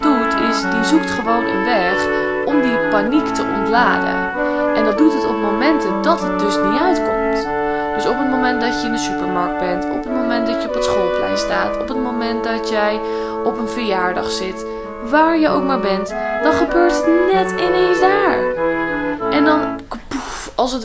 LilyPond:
<<
  \new Staff \with { instrumentName = "flute" } { \time 4/4 \tempo 4 = 97 a'2. b'4~ | b'4 a'2 d''4 | cis''2 d''4 e''4 | fis''1~ |
fis''16 e''4 d''2 cis''8.~ | cis''1~ | cis''4 d''4 e''4 d''4 | cis''4 b'2 a'4 | }
  \new Staff \with { instrumentName = "oboe" } { \time 4/4 e'4 fis'8 gis'8 a'2 | gis'4 e'4 fis'4. gis'8 | a'1~ | a'1~ |
a'4~ a'16 b'2 a'8.~ | a'1~ | a'2 gis'4 fis'8 gis'8 | a'2 gis'4 e'4 | }
  \new Staff \with { instrumentName = "clarinet" } { \time 4/4 cis'2 e'4 fis'4 | e'8 d'8 cis'2 d'4 | e'2 d'4. cis'8 | d'1~ |
d'16 e'4 fis'4 e'4.~ e'16~ | e'1~ | e'4 fis'4 b8 cis'8 d'8 e'8 | fis'2 e'8 d'8 cis'4 | }
  \new Staff \with { instrumentName = "bassoon" } { \time 4/4 a8 gis8 fis4 cis4 d4 | e4 a,4 fis4 b4 | a4. g8 fis8 d8 a4 | d2.~ d16 d'8.~ |
d'16 cis'4 b4 gis4 a8.~ | a1 | gis4 fis4 gis8 ais8 b4 | fis8 e8 d8 b,8 e4 a,4 | }
>>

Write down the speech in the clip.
doet, is die zoekt gewoon een weg om die paniek te ontladen. En dat doet het op momenten dat het dus niet uitkomt. Dus op het moment dat je in de supermarkt bent, op het moment dat je op het schoolplein staat, op het moment dat jij op een verjaardag zit, waar je ook maar bent, dan gebeurt het net ineens daar. En dan, poef, als het